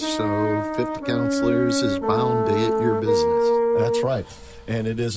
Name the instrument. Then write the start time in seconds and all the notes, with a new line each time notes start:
bassoon
0.00 D#4
1.00 C#4
2.01 A3
3.04 A#3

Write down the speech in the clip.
So 50 counselors is bound to hit your business. That's right. And it is